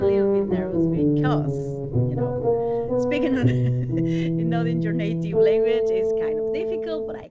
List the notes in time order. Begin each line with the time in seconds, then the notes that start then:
0.00 G3
0.49 F#3
0.73 E3
0.95 D3
1.43 C#3
1.93 B2
2.16 B3
2.43 A#3
2.88 B3
3.42 B2
3.89 E3
5.32 A3